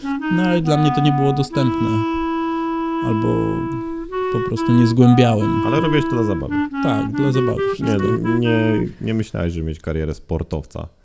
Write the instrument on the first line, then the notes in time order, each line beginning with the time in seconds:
clarinet
0.00 C#4
0.18 D#4
0.62 B3
1.50 E4
4.08 F#4
4.53 E4
4.96 B3
5.36 E4
6.46 D4
6.69 C#4
7.10 D4
7.31 F#4
7.54 G4
7.77 C#4
7.96 F#4
8.21 E4
8.40 D#4